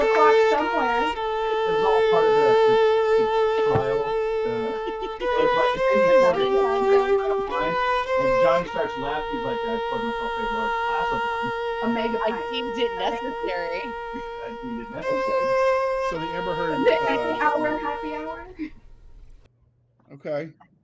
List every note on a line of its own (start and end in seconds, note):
0.00 0.57 A4
0.58 1.15 A#4
1.15 5.19 A4
5.20 5.77 B4
5.77 6.33 C5
6.33 7.48 G4
7.51 8.06 B4
8.06 8.64 C5
8.66 15.01 A#4
15.01 16.14 C5
16.14 18.45 A#4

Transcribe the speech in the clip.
o'clock somewhere. It was all part of the, the, the trial. The it was like, and then you pour mountain your time zone. glass of wine, and Johnny starts laughing. He's like, I poured myself a large glass of wine. A mega I deemed it necessary. I deemed it necessary. Okay. So the Amber Heard. Is it any Uh, hour happy hour? okay.